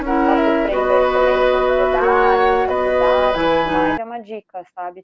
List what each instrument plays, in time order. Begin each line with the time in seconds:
0.00 bassoon C#4, clarinet E4, oboe A#4, flute F#5
0.36 flute E5
0.69 bassoon B3, clarinet F#4, oboe B4, flute D#5
1.68 flute E5
1.99 bassoon A#3, oboe C#5, flute F#5
2.67 bassoon B3, oboe B4, flute D#5
3.34 bassoon E3, clarinet E4, flute G#5
3.64 clarinet D#4